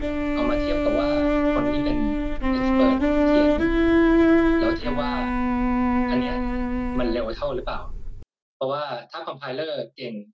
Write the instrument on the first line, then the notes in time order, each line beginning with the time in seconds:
viola
0.00 D4
2.41 C4
3.00 D4
3.59 E4
4.83 B3